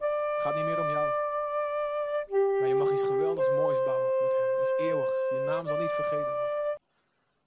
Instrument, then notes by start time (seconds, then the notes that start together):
saxophone
0.00 D5
2.27 G4
3.36 C5
5.64 D5